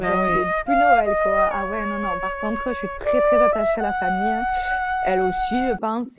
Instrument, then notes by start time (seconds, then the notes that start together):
flute
0.02 D#5
0.66 F5
1.04 D#5
1.50 C#5
3.04 D5
3.52 E5
3.78 F#5